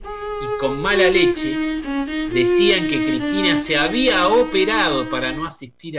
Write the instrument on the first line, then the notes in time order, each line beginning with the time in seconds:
viola
0.04 G#4
0.91 F#4
1.12 F4
1.36 D#4
1.84 C#4
2.07 D#4
2.30 F4
2.75 D#4
3.19 D4
3.65 D#4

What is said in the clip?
y con mala leche decían que Cristina se había operado para no asistir